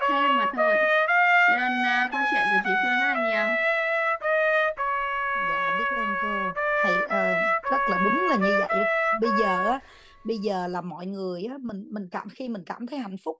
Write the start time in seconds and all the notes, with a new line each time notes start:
0.00 C#5
0.57 D#5
1.07 F5
1.57 F#5
2.11 G#5
2.64 F#5
3.14 E5
4.21 D#5
4.77 C#5
6.55 D5
7.09 E5
7.63 C#5
8.40 D5
8.68 E5
9.23 C#5